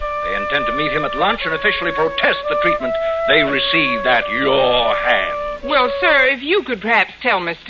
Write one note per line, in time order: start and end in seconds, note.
0.00 1.38 D5
1.40 2.43 C#5
2.43 2.78 D5
2.79 3.47 E5
3.47 4.17 C#5
4.19 5.59 D5
5.61 6.26 C#5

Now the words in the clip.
They intend to meet him at lunch and officially protest the treatment they received at your hands. Well, sir, if you could perhaps tell Mr.